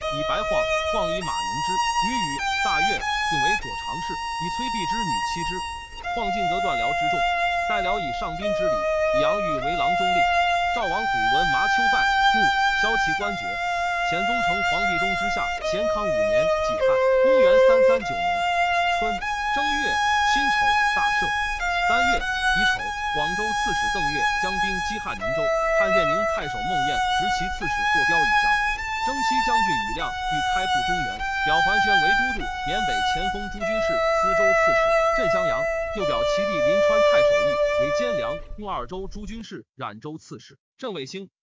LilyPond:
\new Staff \with { instrumentName = "violin" } { \time 4/4 \tempo 4 = 50 dis''4 ais''4 g''8 gis''8 ais''4~ | ais''4 f''2 dis''4 | f''4 g''2 f''4~ | f''4 dis''4 c''4 f''4 |
gis''2 f''8 fis''8 gis''4~ | gis''4 e''4 fis''4 gis''4 | a''4 fis''4 g''4 fis''4 | e''2 d''2 | }